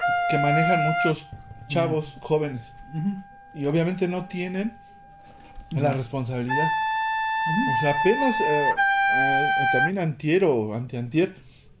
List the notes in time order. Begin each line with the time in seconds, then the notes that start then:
0.00 F5
1.13 G5
6.48 A5
8.76 G5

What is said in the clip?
Que manejan muchos chavos jóvenes Ujú, y obviamente no tienen la responsabilidad. O sea, apenas eh, eh, también antier o antiantier,